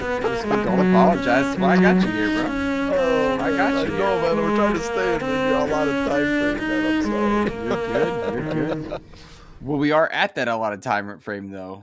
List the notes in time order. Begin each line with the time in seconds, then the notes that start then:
0.00 B3
0.22 A#3
0.44 G#3
0.67 F#3
1.13 C#4
1.56 F#3
2.04 D#4
2.46 C#4
2.96 C4
3.40 C#4
3.88 A#3
4.31 G#3
4.75 A#3
5.20 C4
5.70 C#4
6.11 D4
6.58 D#4
7.04 G#3
7.47 A#3
8.38 D#3